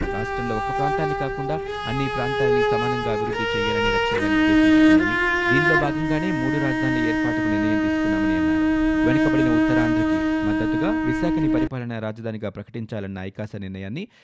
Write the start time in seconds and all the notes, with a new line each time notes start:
0.02 G4
1.67 G#4
3.33 A#4
4.18 D#4
4.99 F4
5.83 D#4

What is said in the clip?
రాష్ట్రంలో ఒక ప్రాంతాన్ని కాకుండా అన్ని ప్రాంతాలని సమానంగా అభివృద్ధి చేయాలని లక్ష్యంగా నిర్దేశించుకుందని దీనిలో భాగంగానే మూడు రాజధానుల ఏర్పాటుకు నిర్ణయం తీసుకున్నామని అన్నారు. వెనుకబడిన ఉత్తరాంధ్రకి మద్దతుగా విశాఖని పరిపాలనా రాజధానిగా ప్రకటించాలన్న ఐకాస నిర్ణయాన్ని